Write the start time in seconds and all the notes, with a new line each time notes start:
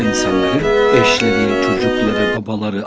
0.00 B3 D#4 F#4 D#5
0.29 A#3 C#4
0.58 G#3 B3 G#4 E5
1.17 A#3 C#4 F#4 F#5
1.49 E5
1.79 B3 D#4 D#5
2.08 F4 G#4